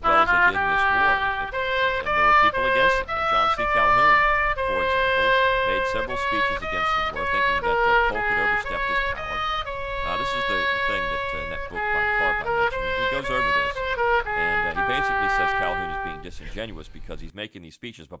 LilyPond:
\new Staff \with { instrumentName = "oboe" } { \time 4/4 \tempo 4 = 118 e'8 f'8 g'2 c''4 | d''4 c''4 e''4 d''4~ | d''4 c''2. | cis''4 dis''4 cis''4 ais'4 |
gis'4 cis''4 dis''4 cis''4~ | cis''2. gis'4~ | gis'8 ais'8 c''4 cis''4 c''8 ais'8 | gis'4 g'2. | }